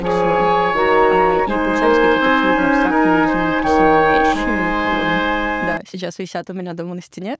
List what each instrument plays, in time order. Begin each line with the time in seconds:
0.00 bassoon F3, clarinet G#4, oboe C#5, flute G#5
0.73 bassoon D#3, clarinet F#4, flute A#5
1.47 bassoon G#3, clarinet D#4, oboe C5, flute G#5
1.80 bassoon A#3
2.20 bassoon C4
2.54 bassoon C#4
2.89 bassoon D#4, oboe A#4
3.27 oboe C5
3.62 bassoon D#3, oboe C#5, flute G5
4.33 bassoon G#3, oboe C5, flute G#5